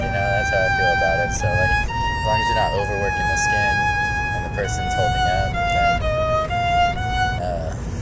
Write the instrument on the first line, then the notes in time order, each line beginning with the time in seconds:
violin
0.00 G5
1.39 G#5
1.88 A#5
2.78 G#5
4.64 F#5
5.53 F5
6.01 D#5
6.49 F5
6.95 F#5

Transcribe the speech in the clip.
You know, that's how I feel about it. So like, as long as you're not overworking the skin and the person's holding up, then uh,